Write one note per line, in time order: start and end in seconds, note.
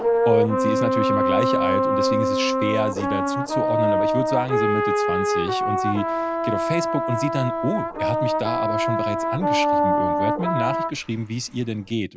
0.00 0.48 A#3
0.48 2.95 C4
3.00 3.49 C#4
3.49 4.48 D#4
4.49 5.47 G#4
5.47 5.95 F#4
5.95 7.94 E4
7.95 8.43 D#4
8.43 9.40 E4
9.40 10.39 D4
10.42 10.92 E4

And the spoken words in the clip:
und sie ist natürlich immer gleich alt und deswegen ist es schwer, sie da zuzuordnen. Aber ich würde sagen, so Mitte 20 und sie geht auf Facebook und sieht dann, oh, er hat mich da aber schon bereits angeschrieben irgendwo. Er hat mir eine Nachricht geschrieben, wie es ihr denn geht.